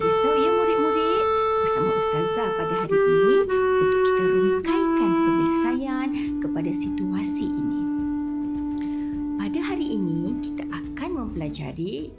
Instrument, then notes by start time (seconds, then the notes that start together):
clarinet
0.00 A4
2.88 G4
3.46 F#4
4.63 E4
5.77 D4